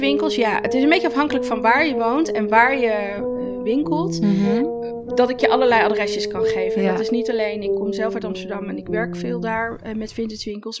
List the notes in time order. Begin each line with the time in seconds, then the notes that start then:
0.00 G#3
0.63 A#3
1.29 B3
1.91 A#3
2.22 G#3
2.53 A#3
3.18 B3
3.82 E3
4.43 A#3
5.07 B3
5.39 A3
5.71 G#3
6.34 A3
7.63 G3
8.22 F#3
8.87 F3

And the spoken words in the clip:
winkels. Ja, het is een beetje afhankelijk van waar je woont en waar je eh, winkelt. Mhm. Dat ik je allerlei adresjes kan geven. Ja. Dat is niet alleen. Ik kom zelf uit Amsterdam en ik werk veel daar eh, met vintage winkels.